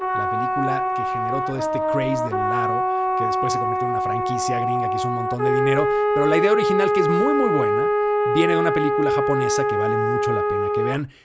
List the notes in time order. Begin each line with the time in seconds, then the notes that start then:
0.00 F#4
1.55 D#4
2.31 F#4
5.38 G#4